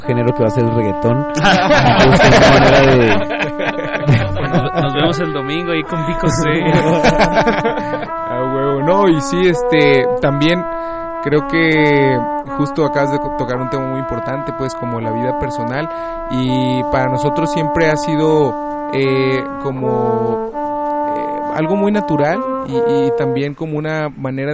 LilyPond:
\new Staff \with { instrumentName = "trombone" } { \time 4/4 \tempo 4 = 82 d'1~ | d'2 fis'4 g'4 | e'4 d'2 e'4 | d'8 cis'8 b4 e'4. cis'8 |
d'4 cis'8 d'4 e'4.~ | e'8 d'4 e'4 d'4.~ | d'2 cis'4 a4 | d'4. dis'8 d'8 c'8 ais4 | }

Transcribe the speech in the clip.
género que va a ser el reggaetón. Pues nos, nos vemos el domingo ahí con Pico C. A huevo, no, y sí, este, también creo que justo acabas de tocar un tema muy importante, pues como la vida personal, y para nosotros siempre ha sido eh, como eh, algo muy natural y, y también como una manera